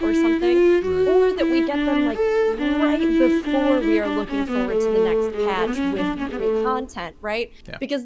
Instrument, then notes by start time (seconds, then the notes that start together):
viola
0.00 E4
0.40 F4
0.82 F#4
1.38 E4
1.71 D4
2.14 A4
2.58 D4
2.99 E4
3.45 D4
3.81 E4
4.03 D4
4.29 C#4
4.47 B3
4.68 A3
5.33 G#3
5.57 A3
5.67 B3
5.74 C#4
5.97 D4
6.17 C#4
6.31 B3
6.39 A3